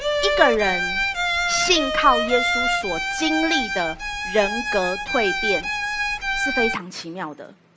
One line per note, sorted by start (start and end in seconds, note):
0.00 0.56 D5
0.59 1.14 G5
1.14 1.70 F5
1.73 2.29 D#5
2.29 2.82 F5
2.82 3.95 G5
3.99 5.06 G#5
5.06 5.62 G5
5.62 6.18 G#5
6.21 6.75 G5